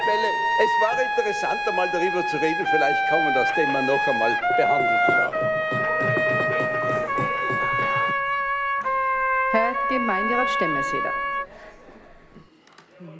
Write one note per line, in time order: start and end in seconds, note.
0.00 0.87 A#5
0.87 2.64 G#5
2.64 3.52 G5
3.52 4.40 G#5
4.41 5.29 F5
5.31 7.07 D#5
7.07 8.83 C#5
8.84 9.72 C5
9.72 11.49 C#5